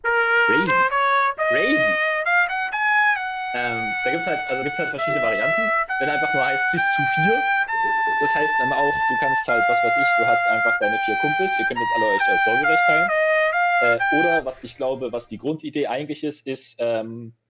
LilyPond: \new Staff \with { instrumentName = "trumpet" } { \time 4/4 \tempo 4 = 133 ais'4. c''8 cis''4 dis''4~ | dis''4 f''8 fis''8 gis''4 fis''4~ | fis''2. e''4~ | e''4 fis''2 g''4~ |
g''4 a''2.~ | a''4 f''2. | g''2 ais''4 g''4 | f''4 dis''4 f''4 g''4 | }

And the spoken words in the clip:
Crazy. Crazy. Ähm, da gibt es halt, also halt verschiedene Varianten. Wenn einfach nur heißt bis zu vier, das heißt dann auch, du kannst halt, was weiß ich, du hast einfach deine vier Kumpels, ihr könnt jetzt alle euch das Sorgerecht teilen. Äh, oder was ich glaube, was die Grundidee eigentlich ist, ist, ähm,